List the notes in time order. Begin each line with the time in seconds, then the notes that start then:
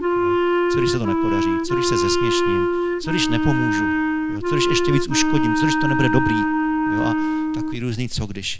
0.00 F4
1.01 E4
1.66 F4
3.03 D#4
4.40 F4
5.07 D#4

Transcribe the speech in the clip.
Jo? Co když se to nepodaří? Co když se zesměšním? Co když nepomůžu? Jo? Co když ještě víc uškodím? Co když to nebude dobrý? Jo? A takový různý co když.